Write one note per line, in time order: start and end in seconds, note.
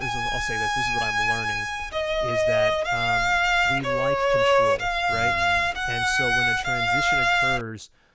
0.00 1.90 G#5
1.91 2.84 D#5
2.84 3.80 F5
3.83 4.78 C#5
4.79 5.74 F5
5.75 6.64 F#5
6.64 7.59 F5